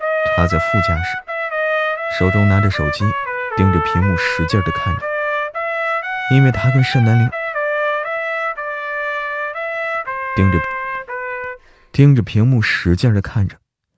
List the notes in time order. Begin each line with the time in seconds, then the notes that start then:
0.00 D#5
0.49 E5
0.96 F#5
1.27 E5
1.50 D#5
1.96 E5
2.73 D5
3.00 C#5
3.25 B4
3.50 A4
4.01 B4
4.49 C#5
5.01 D5
5.54 E5
6.02 F#5
6.53 E5
6.78 F#5
6.91 G5
7.03 F#5
7.31 E5
7.54 D5
8.04 E5
8.56 D5
9.54 E5
10.06 C5
11.08 B4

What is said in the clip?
他在副驾驶，手中拿着手机，盯着屏幕使劲的看着。因为他跟盛南陵盯着盯着屏幕使劲的看着，